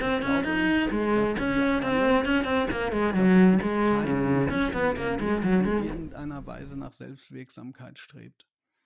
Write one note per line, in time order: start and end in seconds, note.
0.00 0.22 C4
0.22 0.44 C#4
0.44 0.89 D#4
0.91 1.36 G#3
1.38 1.82 C#4
1.82 2.25 C4
2.25 2.44 C#4
2.44 2.67 C4
2.71 2.92 A#3
2.92 3.13 G#3
3.13 3.58 F#3
3.62 4.04 G#3
4.04 4.49 C#3
4.49 4.72 C#4
4.73 4.95 B3
4.96 5.19 A#3
5.19 5.42 G#3
5.43 5.64 F#3
5.64 5.87 G#3